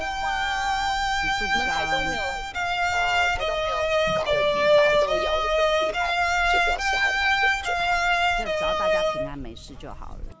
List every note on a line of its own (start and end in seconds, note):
0.00 2.54 G5
2.54 3.38 F5
3.39 4.23 D#5
4.25 5.07 D5
5.07 5.92 D#5
5.93 6.78 F5
6.78 7.62 G5
7.64 8.45 F5
8.45 9.29 D#5